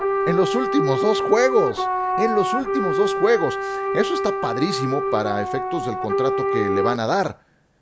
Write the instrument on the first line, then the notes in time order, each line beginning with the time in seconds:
trombone
0.00 G4
1.76 F#4
2.63 G4
5.23 F#4
6.09 G4